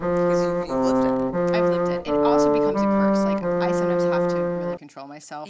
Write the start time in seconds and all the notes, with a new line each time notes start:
0.00 F3
0.67 C3
1.31 F3
2.05 D3
2.73 G3
3.41 F3